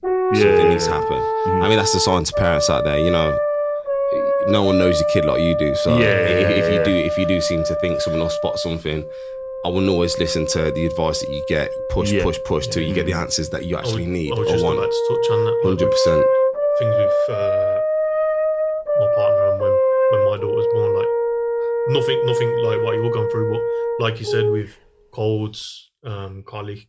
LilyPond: \new Staff \with { instrumentName = "horn" } { \time 4/4 \tempo 4 = 78 fis'8 gis'8 a'2 d''4~ | d''4 cis''4 d''2~ | d''2.~ d''8 c''8~ | c''1~ |
c''2~ c''8 ais'4.~ | ais'8 c''4 d''4 dis''4.~ | dis''8 d''4 c''4 ais'4.~ | ais'2.~ ais'8 gis'8 | }